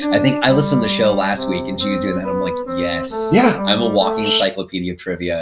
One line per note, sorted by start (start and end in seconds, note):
0.00 0.44 D4
0.48 1.34 G3
1.34 1.78 C3
1.79 2.22 C4
2.22 2.65 B3
2.65 3.09 C4
3.10 3.54 A3
3.56 3.98 G3
3.98 4.42 A3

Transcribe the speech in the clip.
I think I listened to the show last week and she was doing that. I'm like, yes. Yeah, I'm a walking encyclopedia of trivia.